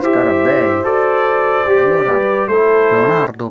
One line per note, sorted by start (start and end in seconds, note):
0.00 0.83 E4
0.00 0.83 G4
0.00 2.05 C5
0.00 0.84 E5
0.83 1.65 F#4
0.83 1.65 A4
0.83 2.47 D5
1.66 2.07 G4
1.66 2.50 G4
2.06 2.47 G3
2.06 2.47 B4
2.47 3.27 A3
2.47 3.27 E4
2.47 3.27 A4
2.47 3.27 C5